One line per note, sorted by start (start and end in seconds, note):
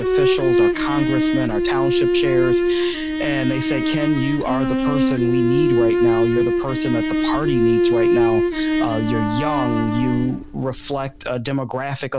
0.00 0.37 F#4
0.40 0.73 F4
0.73 1.47 D#4
1.51 2.93 F4
2.93 4.41 D#4
4.46 5.17 C4
5.17 6.65 F4
6.68 7.42 D#4
7.42 8.52 F4
8.52 8.89 D#4
8.89 10.37 D4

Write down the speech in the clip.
officials, our congressmen, our township chairs, and they say, Ken, you are the person we need right now. You're the person that the party needs right now. Uh, you're young. You reflect a demographic